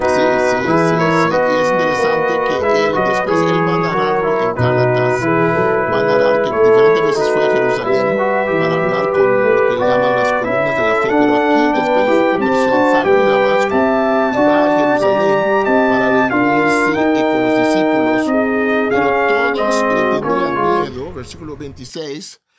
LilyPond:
<<
  \new Staff \with { instrumentName = "trumpet" } { \time 4/4 \tempo 4 = 92 b'4. cis''8 dis''2 | e''8 dis''8 cis''2 b'4~ | b'2 cis''4 b'4 | e''2 b'4 d''4 |
e''4 fis''4 g''4 a''4 | g''4 a''2 ais''4 | a''4 f''4 g''2 | dis''4 f''4 dis''4 cis''4 | }
  \new Staff \with { instrumentName = "horn" } { \time 4/4 fis'4 gis'8 ais'8 b'2~ | b'2 ais'4 fis'4 | gis'8 a'8 b'4 a'8. gis'16 fis'4 | b'1~ |
b'8 a'4. b'4 c''4 | b'4 e''4 d''2 | dis''4 ais'2. | gis'2~ gis'8 fis'8 f'4 | }
  \new Staff \with { instrumentName = "trombone" } { \time 4/4 dis'4 e'4 fis'2 | e'8 fis'8 gis'4 fis'8 e'8 dis'4 | e'2. dis'4 | e'8 fis'8 g'2 fis'4 |
e'4 d'4. g'4 fis'8 | g'2 fis'4 g'4~ | g'4 f'4 dis'2~ | dis'4 cis'4 c'4 cis'8 f'8 | }
  \new Staff \with { instrumentName = "tuba" } { \time 4/4 b4 e4 b4 ais4 | gis8 fis8 e4 fis4 b,4 | e8 fis8 gis4 a2 | g4 e8 fis8 g8 a8 b4 |
cis'4 d'4 b8 e'8 c'8 d'8 | g4 c'4 d'4 g4 | c'4 d'4 dis'2 | c'4 cis'4 gis4 ais8 gis8 | }
>>